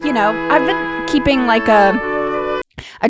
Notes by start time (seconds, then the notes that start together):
0.00 E3 E4 G#4 B4
1.31 A3 A4 C#5
1.94 D3 F#4 D5
2.32 B4